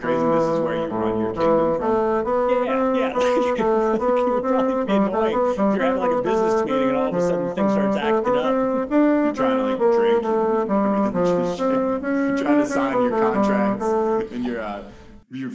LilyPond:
\new Staff \with { instrumentName = "bassoon" } { \time 4/4 \tempo 4 = 135 e2 a,4 e4 | a4 b4 c'4 b4 | a4 b4 c'4 g8 a8 | b8 g8 c'8 b8 a4 c'4 |
f4 g4 a8 b8 c'4 | d'4 c'4 ais4 a4 | g4 f4 c'4 cis'4 | d'8 cis'8 b8 a8 g4 a4 | }